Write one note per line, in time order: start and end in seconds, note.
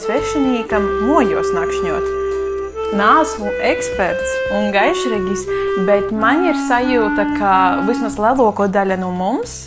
0.00 0.68 A4
0.68 2.72 G4
2.72 3.40 A4
3.41 4.05 B4
4.05 4.73 C5
4.75 5.43 F#4
5.44 6.12 G4
6.13 6.79 C#4
6.79 7.48 D4
7.49 8.18 C#4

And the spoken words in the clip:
svešiniekam mojos nakšņot. Nāsmu eksperts un gaišregis, bet man ir sajūta, ka vismaz lielāko daļu no mums